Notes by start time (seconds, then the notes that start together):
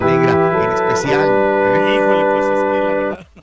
0.00 E3 E4 G4 B4
0.51 F#3 A4
1.05 G3 D4 B4